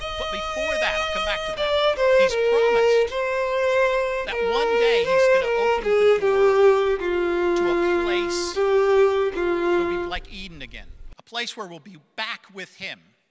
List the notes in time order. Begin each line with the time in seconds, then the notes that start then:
0.00 D#5
1.57 D5
1.96 C5
2.29 A#4
3.10 C5
4.30 A#4
5.05 C5
5.42 A#4
5.83 G#4
6.21 G4
6.99 F4
8.54 G4
9.35 F4